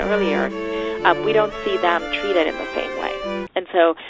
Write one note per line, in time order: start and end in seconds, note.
0.00 0.50 G3
0.00 0.24 G4
0.00 0.48 A#4
0.00 0.49 D5
0.24 0.47 F4
0.47 0.99 A3
0.47 0.95 E4
0.47 1.48 A4
0.47 0.99 C#5
0.95 1.49 D3
0.95 1.44 F4
0.95 1.50 D5
1.49 1.99 A3
1.49 2.46 A4
1.49 1.97 C#5
1.49 1.98 E5
1.97 2.49 D4
1.97 2.47 D5
1.97 2.46 F5
2.46 2.73 E4
2.46 3.20 G4
2.46 3.23 C5
2.46 2.94 G5
2.73 2.98 F4
2.94 3.44 D5
3.00 3.23 G4
3.23 3.47 G3
3.23 3.47 F4
3.23 3.47 B4